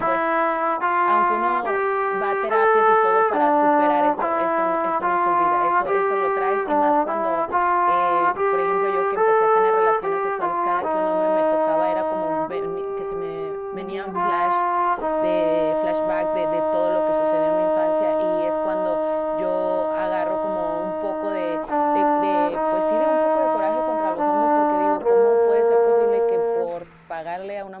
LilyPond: \new Staff \with { instrumentName = "trombone" } { \time 4/4 \tempo 4 = 72 e'4 f'4 g'4 a'4 | d'4 e'4 f'4 g'4 | d'8 e'8 f'4 g'4 a'4 | g'8 f'8 dis'2 g'4~ |
g'4 f'4 dis'2~ | dis'1~ | dis'2 d'4 dis'4~ | dis'4 d'4 ais2 | }